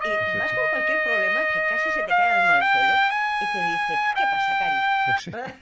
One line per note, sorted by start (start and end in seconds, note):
0.00 2.07 D#5
2.09 2.61 F5
2.61 3.10 G5
3.10 4.13 G#5
4.15 5.19 G5